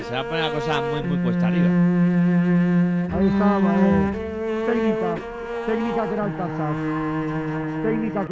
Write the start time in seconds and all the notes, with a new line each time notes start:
0.00 A#3
1.03 F3
3.10 G3
4.12 A3
5.18 A#3
6.21 D#3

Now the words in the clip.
se va a poner la cosa muy, muy cuesta arriba. Ahí está, eh, técnica, técnica que era el Casas. Técnica que